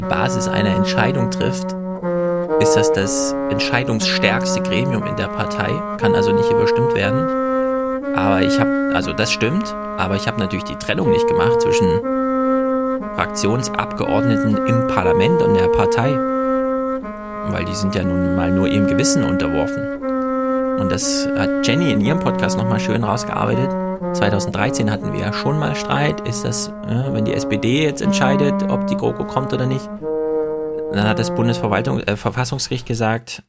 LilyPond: \new Staff \with { instrumentName = "bassoon" } { \time 4/4 \tempo 4 = 60 fis2 f8 dis8 cis4 | fis4 gis4 ais4 c'4 | cis'4 gis2 ais4 | c'4 gis4 cis'8 c'8 ais4 |
c'4 gis4 cis'2 | c'4 cis'4 fis4 gis8 fis8 | f8 cis8 gis2 cis4 | g4 gis4 dis4 f4 | }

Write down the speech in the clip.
Basis eine Entscheidung trifft, ist das das entscheidungsstärkste Gremium in der Partei, kann also nicht überstimmt werden. Aber ich habe, also das stimmt, aber ich habe natürlich die Trennung nicht gemacht zwischen Fraktionsabgeordneten im Parlament und der Partei, weil die sind ja nun mal nur ihrem Gewissen unterworfen. Und das hat Jenny in ihrem Podcast nochmal schön rausgearbeitet. 2013 hatten wir ja schon mal Streit. Ist das, äh, wenn die SPD jetzt entscheidet, ob die GroKo kommt oder nicht? Dann hat das Bundesverfassungsgericht äh, gesagt,